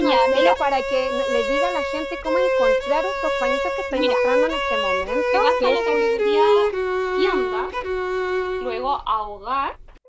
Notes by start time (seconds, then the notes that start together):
0.00 C5
0.55 C#5
2.24 C5
2.80 C#5
3.96 B4
4.49 C#5
5.07 B4
5.64 A#4
6.18 G#4
6.72 F#4
7.73 B4
7.84 F#4